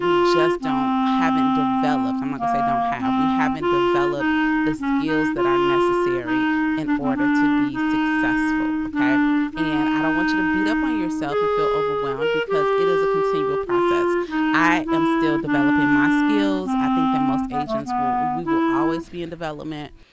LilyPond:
\new Staff \with { instrumentName = "clarinet" } { \time 4/4 \tempo 4 = 101 f'4 c'2. | ais4 c'4 f'4 dis'4 | cis'8 dis'8 f'4. dis'4 d'16 c'16 | d'4 dis'2 d'4 |
dis'2. gis'4~ | gis'8 ais'8 g'2 f'4 | dis'4 e'4 d'2 | c'4. b16 a16 b4 e'4 | }